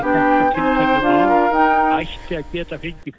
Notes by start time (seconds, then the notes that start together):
0.00 B3 D4 G4 G5
0.52 C4 D#4 C5 G#5
0.76 G5
1.00 D4 F4 F5
1.28 A#4
1.50 D#4 G5